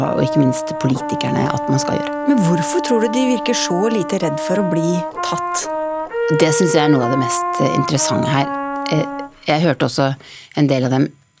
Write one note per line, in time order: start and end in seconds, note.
0.00 0.93 D#4
0.98 4.20 D4
4.20 5.13 D#4
5.16 5.62 F4
5.63 6.09 D#4
6.10 7.00 A#4
7.00 7.93 F4
7.93 8.37 D#4
8.37 9.30 C#4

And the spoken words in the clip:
og ikke minst politikerne, at man skal gjøre. Men hvorfor tror du de virker så lite redd for å bli tatt? Det syns jeg er noe av det mest interessante her. Eh, jeg hørte også en del av dem